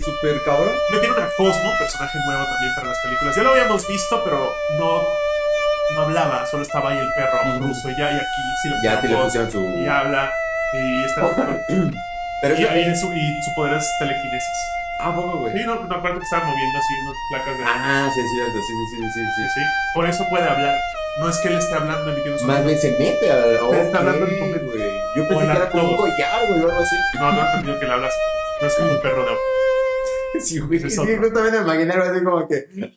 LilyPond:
\new Staff \with { instrumentName = "violin" } { \time 4/4 \tempo 4 = 63 d''4. e''8 fis''4 e''4 | d''2. e''4 | fis''2 e''2~ | e''8 f''2.~ f''8~ |
f''4 a''4 ais''2 | g''4 f''4 dis''4 d''4~ | d''2 dis''4 f''4 | g''8 f''8 dis''4 d''8 c''4. | }